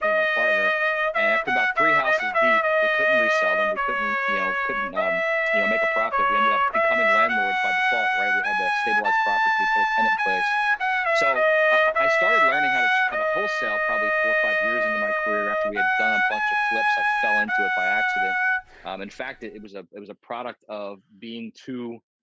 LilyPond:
\new Staff \with { instrumentName = "trumpet" } { \time 4/4 \tempo 4 = 103 dis''2 e''8 fis''8 e''8 dis''16 fis''16 | e''8 dis''2 cis''4.~ | cis''8 e''2 cis''4 e''8~ | e''8 fis''2 gis''4 a''8~ |
a''4. gis''4 fis''8 e''8 dis''8~ | dis''8 e''4 fis''4 dis''4.~ | dis''2. fis''4 | gis''2 fis''2 | }